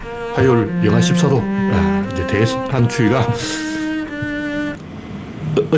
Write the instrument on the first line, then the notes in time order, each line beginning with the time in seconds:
cello
0.02 A#3
0.67 F3
1.38 G3
2.04 C4
2.72 A#3
3.39 D#4
4.08 D4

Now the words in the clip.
화요일 영하 14도, 아, 이제 대한 추위가 어,